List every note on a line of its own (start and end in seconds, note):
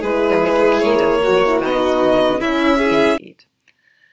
0.00 0.81 G#3
0.00 1.23 E4
0.00 1.18 G#4
0.00 0.79 B4
0.79 1.62 A#3
0.79 1.58 C#5
1.23 2.40 F#4
1.23 1.43 F#4
1.44 1.61 E4
1.61 2.39 B3
1.61 2.40 D#4
1.61 2.40 D#5
2.39 3.18 C#4
2.39 2.80 C#4
2.39 2.77 E4
2.39 3.18 E5
2.77 3.18 E4
2.77 3.17 G#4